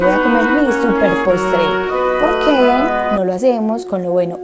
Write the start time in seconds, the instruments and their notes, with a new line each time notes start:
0.00 bassoon B3, clarinet D#4, oboe F#4, flute B4
0.63 bassoon A#3, clarinet C#4, flute C#5
0.96 oboe G#4
1.26 bassoon F#3, clarinet F#4, oboe A#4
1.88 bassoon B3, oboe B4, flute D#5
2.22 bassoon A3
2.54 bassoon G#3, clarinet B3, flute E5
2.88 flute D#5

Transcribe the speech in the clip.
voy a comer mi super postre. ¿Por qué no lo hacemos con lo bueno?